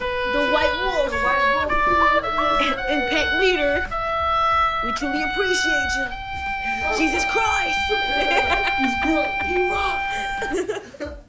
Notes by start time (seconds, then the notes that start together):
0.00 B4
1.11 C#5
1.68 D5
2.22 E5
2.77 F#5
3.90 E5
5.00 F#5
6.10 G5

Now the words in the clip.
The White Wolf, The White Wolf. Okay, like, Impact leader. We truly appreciate you. Jesus Christ. He's great. He rocks.